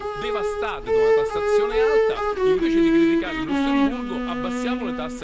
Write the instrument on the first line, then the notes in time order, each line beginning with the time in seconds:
viola
0.00 G#4
0.86 A4
1.29 G#4
1.71 A4
2.16 G#4
2.36 F#4
2.59 E4
3.25 D#4
3.47 C#4
3.90 B3